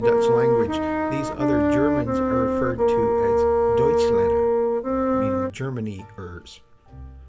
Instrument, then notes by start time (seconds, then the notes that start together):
bassoon
0.00 A#3
0.66 D#4
1.38 D4
2.05 C4
2.77 A#3
4.82 C4